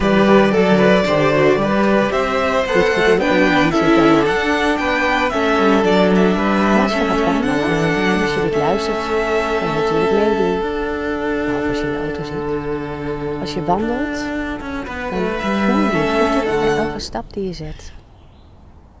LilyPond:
<<
  \new Staff \with { instrumentName = "violin" } { \time 4/4 \tempo 4 = 113 d''1 | e''4 fis''4 g''4 e''4 | fis''4 g''4 e''4 d''8 e''8~ | e''2 fis''2 |
e''1 | fis''1~ | fis''1~ | fis''4 e''2 fis''4 | }
  \new Staff \with { instrumentName = "violin" } { \time 4/4 b'4 a'8 b'8 c''4 b'4 | c''2 b'4 a'4~ | a'4 b'4 a'2 | b'4 a'2.~ |
a'1~ | a'1~ | a'1 | b'2 a'2 | }
  \new Staff \with { instrumentName = "viola" } { \time 4/4 g'4 a'4 g'8 fis'8 g'4~ | g'4 a'4 d'4 e'4 | d'2 cis'4 d'4~ | d'4 cis'4 d'2 |
cis'1 | d'1~ | d'1~ | d'2 cis'4 a4 | }
  \new Staff \with { instrumentName = "cello" } { \time 4/4 g4 fis4 d4 g4 | c'4 b8 a8 b4 cis'4 | d'4 b4 a8 g8 fis4 | g4 a4 d8 e8 fis8 d8 |
a1 | d'2. d4~ | d2 d'4. cis'8 | b8 a8 g4 a4 d4 | }
>>